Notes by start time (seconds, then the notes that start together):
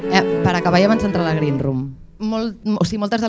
0.00 F#3 A3 C#4 A4
0.29 E3
0.52 D3 F#4 B4
1.06 E3 G#3 E4
1.35 D4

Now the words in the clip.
Eh, per acabar, i abans d'entrar a la Green Room, molt, o sigui, moltes de